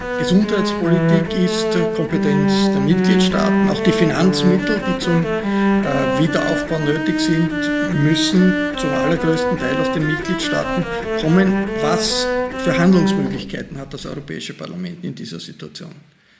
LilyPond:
\new Staff \with { instrumentName = "cello" } { \time 4/4 \tempo 4 = 144 b4 gis4 e4 a4~ | a4 g2 fis4 | g4 a4 d4 d'8 c'8 | b8 a8 g4 c'4 d'4 |
dis'2 d'4 dis'4 | d'4 c'4 b4 c'4 | f'8 e'8 d'8 c'8 ais8 a8 ais8 g8 | a4 b4 c'4 g4 | }